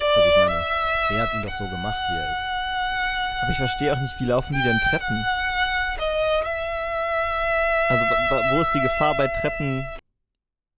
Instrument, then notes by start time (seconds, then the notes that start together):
violin
0.00 D5
0.47 E5
1.47 F#5
4.52 G5
5.00 F#5
5.98 D#5
6.44 E5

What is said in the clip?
Also ich meine, er hat ihn doch so gemacht, wie er ist. Aber ich verstehe auch nicht, wie laufen die denn Treppen? Also, wo ist die Gefahr bei Treppen